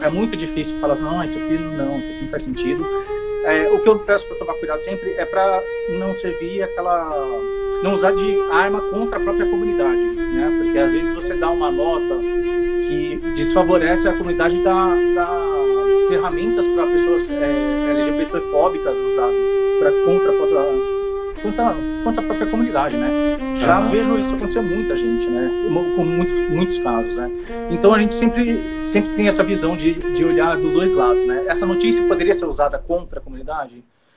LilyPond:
\new Staff \with { instrumentName = "viola" } { \time 4/4 \tempo 4 = 59 dis'2~ dis'8 f'16 g'16 gis'4 | ais'2. g'4~ | g'4 f'4 e'4 f'4~ | f'4 e'4 f'4 g'4 |
f'4 d'4 g'2~ | g'4 dis'4. d'8 c'4 | f'2. ais4 | dis'4. f'8 fis'4 f'4 | }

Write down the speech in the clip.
É muito difícil falar, não, isso aqui não, isso aqui não faz sentido. É, o que eu peço para tomar cuidado sempre é para não servir aquela não usar de arma contra a própria comunidade, né? Porque às vezes você dá uma nota que desfavorece a comunidade da, da ferramentas para pessoas é, LGBTfóbicas usado para contra a própria contra, contra a própria comunidade, né? Já uhum. vejo isso acontecer muita gente, né? Com muito, muitos casos, né? Então a gente sempre, sempre tem essa visão de, de olhar dos dois lados, né? Essa notícia poderia ser usada contra a comunidade?